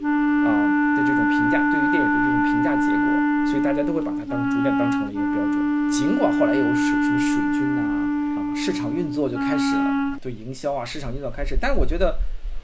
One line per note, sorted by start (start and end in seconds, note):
0.00 4.23 D4
4.25 5.09 C#4
5.12 9.31 D4
9.31 10.16 C#4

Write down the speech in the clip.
啊的这种评价，对于电影的这种评价结果，所以大家都会把它当逐渐当成了一个标准。尽管后来有水什么水军呐啊市场运作就开始了，对营销啊市场运作开始，但是我觉得。